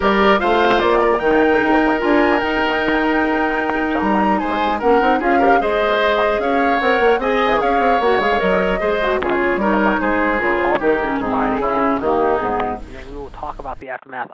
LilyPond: <<
  \new Staff \with { instrumentName = "flute" } { \time 4/4 \tempo 4 = 150 d''4 f''4 d''4 g''4~ | g''4 gis''4 g''2~ | g''2 ais''4 gis''4 | fis''4 f''4 dis''2 |
f''4 fis''4 gis''4 f''4 | fis''8 f''8 dis''2 cis''4~ | cis''4 c''4 ais'8 c''16 cis''16 ais'4 | gis'2 g'4 gis'4 | }
  \new Staff \with { instrumentName = "oboe" } { \time 4/4 ais'4 c''4. ais'4.~ | ais'1~ | ais'2. c''4 | ais'4 gis'8 ais'8 c''2 |
cis''2 dis''4 cis''4~ | cis''2 c''4 gis'4 | ais'4 gis'2 g'4 | dis'4 e'4 dis'2 | }
  \new Staff \with { instrumentName = "clarinet" } { \time 4/4 g'4 f'2 dis'4~ | dis'4 f'4 dis'2~ | dis'1 | cis'8 dis'8 f'8 g'8 gis'2~ |
gis'4 ais'4 gis'2 | fis'8 gis'8 ais'4 gis'8 fis'8 f'4 | dis'2 f'4 dis'8 cis'8 | c'4 cis'4 ais4 b4 | }
  \new Staff \with { instrumentName = "bassoon" } { \time 4/4 g4 a4 ais4 dis4 | dis'4 d'4 dis'2~ | dis'2 g4 gis4 | ais8 c'8 cis'4 gis2 |
cis'4 c'8 ais8 c'4 cis'8 c'8 | ais8 gis8 fis4 gis4 cis4 | g4 gis4 cis4 dis4 | gis,4 cis4 dis4 gis,4 | }
>>